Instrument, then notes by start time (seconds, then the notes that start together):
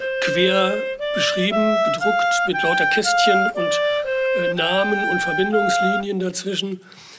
clarinet
0.00 C5
0.99 D5
1.50 E5
1.99 F5
2.52 G5
3.03 F5
3.53 D5
4.04 C5
4.56 G5
5.51 F5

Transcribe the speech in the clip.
quer beschrieben, bedruckt mit lauter Kästchen und äh, Namen und Verbindungslinien dazwischen.